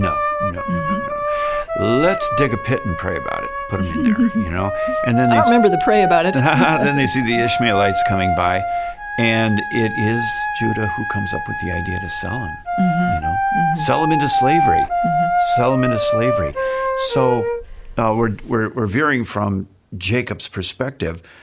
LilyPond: \new Staff \with { instrumentName = "flute" } { \time 4/4 \tempo 4 = 109 d''4 cis''4 d''4 e''4 | d''8 cis''2.~ cis''8~ | cis''16 dis''4 f''4 fis''4 gis''8.~ | gis''4~ gis''16 f''2~ f''8.~ |
f''16 gis''2.~ gis''8.~ | gis''2. f''4 | g''4 gis''4 g''4 f''4~ | f''8 dis''8 d''4 c''4 ais'4 | }